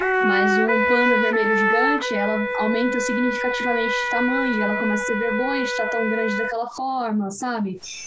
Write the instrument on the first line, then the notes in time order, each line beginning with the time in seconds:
trumpet
0.00 F#4
0.67 B4
1.32 A4
2.01 B4